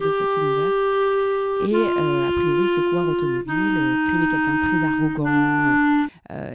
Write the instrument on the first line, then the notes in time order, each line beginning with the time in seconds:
clarinet
0.00 G4
1.70 F4
3.45 D#4
5.21 D4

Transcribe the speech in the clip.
de cet univers. Et euh, a priori, ce coureur automobile euh, écrivait quelqu'un de très arrogant euh,